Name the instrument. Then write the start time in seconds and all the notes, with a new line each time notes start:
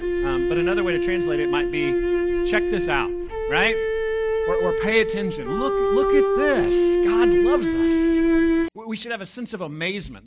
viola
0.00 F4
3.30 A4
5.45 G4
6.53 F4
7.62 E4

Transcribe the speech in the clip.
Um, but another way to translate it might be check this out, right? Or, or pay attention. Look, look at this. God loves us. We should have a sense of amazement.